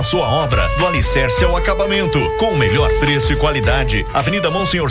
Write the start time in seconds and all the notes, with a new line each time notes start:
0.00 D5
0.49 C#5
1.03 B4
1.55 A4
4.21 D5
4.47 C#5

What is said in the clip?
a sua obra, do alicerce ao acabamento, com o melhor preço e qualidade. Avenida Monsenhor